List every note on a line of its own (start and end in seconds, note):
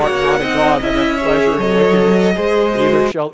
0.00 0.41 A#3
0.00 0.40 F#4
0.00 0.39 C#5
0.00 0.79 F#5
0.40 0.80 C4
0.40 0.79 D#4
0.40 1.16 D#5
0.81 1.57 C#4
0.81 1.20 E4
0.81 1.59 E5
1.16 1.58 G#4
1.16 2.33 C#5
1.57 2.35 F#3
1.57 2.34 A4
1.57 3.12 D#5
2.34 3.12 G#3
2.34 2.73 G#4
2.34 3.12 C5
2.75 3.12 F#4